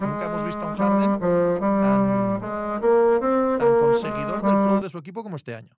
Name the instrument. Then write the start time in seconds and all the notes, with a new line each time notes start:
bassoon
0.00 G#3
0.77 G3
1.20 F3
1.60 G3
2.40 G#3
2.81 A#3
3.20 C4
3.59 A#3
4.02 G#3
4.41 G3